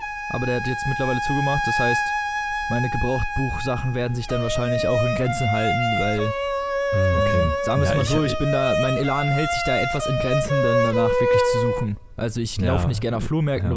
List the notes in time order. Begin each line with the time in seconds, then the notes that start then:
0.00 G#5
4.29 D#5
5.24 F5
6.18 C#5
8.06 D#5
9.04 F5
9.99 D#5
10.48 C#5
10.92 B4